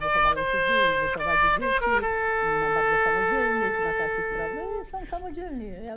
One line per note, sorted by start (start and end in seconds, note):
0.00 0.35 D5
0.35 1.17 C5
1.18 1.59 D5
1.60 1.81 C5
1.81 2.01 A#4
2.01 4.86 A4